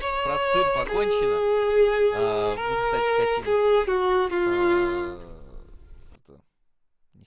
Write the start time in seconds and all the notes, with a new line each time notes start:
0.00 C#5
0.88 G#4
2.56 A#4
3.45 G#4
3.87 F#4
4.30 F4